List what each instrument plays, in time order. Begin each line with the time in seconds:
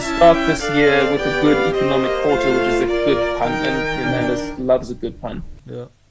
0.00 cello C#4, viola E4, violin E5 A5
0.33 violin G5
0.59 cello D4, viola A4, violin D5 F5
0.84 cello C4
1.16 cello B3, viola G4, violin G5
1.45 violin F5
1.73 cello C4, violin C5 D#5
2.00 cello A#3
2.28 cello A3, viola F4, violin F5
2.87 cello A#3, violin A#4 D5
3.41 cello D#3, viola D#4, violin G5
4.03 viola D4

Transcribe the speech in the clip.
start this year with a good economic quarter, which is a good pun, and you know, Nando's loves a good pun. Yeah.